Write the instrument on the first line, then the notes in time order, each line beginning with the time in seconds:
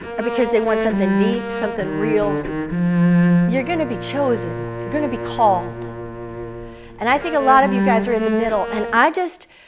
cello
0.03 A#3
0.67 A3
0.92 G3
1.34 A#3
1.81 D#3
2.22 D3
2.47 D#3
2.71 F3
3.56 A#2
7.19 A#3
7.38 A3
7.61 G3
8.05 A3
8.50 A#3